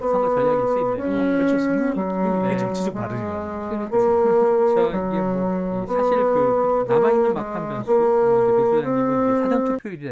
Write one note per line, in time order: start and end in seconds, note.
0.00 0.96 B3
0.96 1.94 C#4
1.95 2.93 F#3
2.93 3.90 G#3
3.90 4.89 A#3
4.92 5.86 F#3
5.86 6.85 B3
6.87 7.34 A#3
7.34 7.83 G#3
7.86 8.83 A#3
8.83 9.79 C4